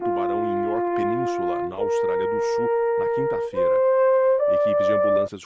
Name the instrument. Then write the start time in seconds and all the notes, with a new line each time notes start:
horn
0.00 F4
1.77 A#4
3.53 C5
4.39 D5